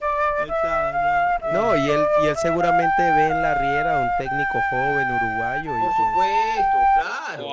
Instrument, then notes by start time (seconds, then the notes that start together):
flute
0.00 D5
0.48 E5
0.92 F5
1.41 E5
1.87 D5
2.34 E5
2.58 F5
2.81 G5
3.28 F5
4.24 G5
5.65 A5
6.56 G5